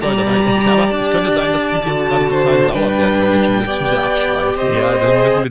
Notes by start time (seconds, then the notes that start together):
0.00 G3 G4 D5 A#5
0.91 D4 A5
1.84 D3 F#4
2.30 C5
2.71 G3 D4 B4 G5
3.65 B3 G4 D5
4.55 C4 C5 D#5
5.02 G#4